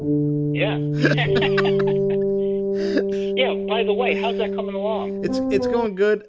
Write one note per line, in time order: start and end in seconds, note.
0.00 1.24 D3
1.25 5.27 G3
5.27 5.58 C4
5.58 5.86 B3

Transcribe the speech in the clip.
Yeah. Yeah. By the way, how's that coming along? It's it's going good.